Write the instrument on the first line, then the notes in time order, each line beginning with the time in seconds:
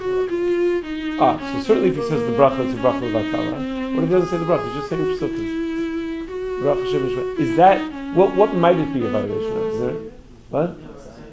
viola
0.00 F#4
0.29 F4
0.82 D#4
1.38 C#4
1.64 C4
1.96 A#3
2.46 C4
2.76 C#4
3.02 D#4
3.54 C4
4.11 G#4
4.90 F#4
5.18 E4
6.27 F#4
7.36 E4
7.64 D#4
7.90 C#4
8.99 B3
9.27 A3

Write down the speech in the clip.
Ah, so certainly if he says the bracha, it's a bracha levatala. What if he doesn't say the bracha? He's just saying psukim. Is that what? What might it be a violation of? Is there what?